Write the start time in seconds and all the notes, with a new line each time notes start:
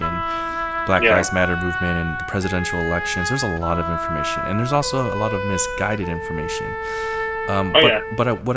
0.00 E4
1.19 F#4
2.40 G#4
3.60 E4
4.80 B4
6.01 A4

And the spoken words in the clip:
and Black yeah. Lives Matter movement and the presidential elections. There's a lot of information, and there's also a lot of misguided information. Um, oh, but yeah. but I, what